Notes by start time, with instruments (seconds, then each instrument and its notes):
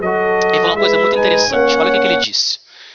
0.00 tuba F#3, trombone F#4, horn A4, trumpet D#5
0.73 tuba G#3, trombone E4, horn B4, trumpet E5
1.14 trombone D#4, trumpet G#5
1.48 tuba A#3, trombone C#4, horn C#5, trumpet F#5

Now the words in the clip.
Ele falou uma coisa muito interessante. Olha o que, que ele disse.